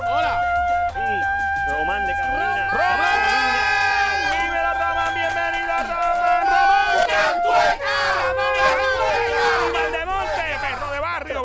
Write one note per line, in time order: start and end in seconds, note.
0.00 0.91 F5
0.93 5.93 G5
5.96 6.39 F5
6.39 6.85 G5
6.85 7.07 F5
7.07 7.30 D#5
7.30 7.75 F5
7.78 8.21 C#5
8.21 9.12 C5
9.13 10.04 A#4